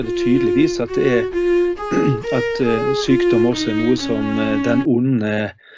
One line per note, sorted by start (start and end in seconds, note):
0.04 0.87 F4
0.87 1.32 F#4
1.32 1.76 F4
1.77 2.21 G#4
2.23 2.62 A#4
2.62 3.06 G#4
3.07 3.51 F4
3.53 3.97 D#4
3.99 4.85 C#4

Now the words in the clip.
er det tydeligvis at det er at eh, sykdom også er noe som eh, den onde